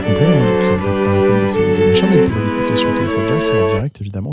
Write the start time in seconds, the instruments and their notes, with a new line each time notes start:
0.00 cello F#3, viola D4, violin A4 D5
0.40 violin C5
0.79 cello G3, violin G4 B4
1.53 cello F#3, violin A4
1.93 viola C4
2.28 cello G#3, viola B3, violin E4 B4
3.05 cello A3, viola A3, violin C#5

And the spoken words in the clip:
complet, hein, donc c'est pas, pas la peine d'essayer de machin, mais vous pouvez l'écouter sur TSF Jazz, c'est en direct évidemment.